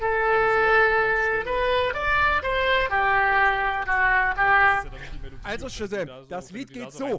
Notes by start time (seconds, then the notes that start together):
0.00 A4
1.45 B4
1.93 D5
2.42 C5
2.89 G4
3.86 F#4
4.36 G4